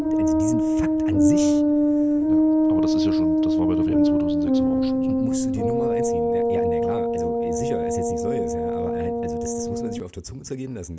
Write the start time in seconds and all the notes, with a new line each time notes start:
0.00 D#4
1.13 D4
2.20 D#4
3.91 D4
4.45 C4
5.57 A#3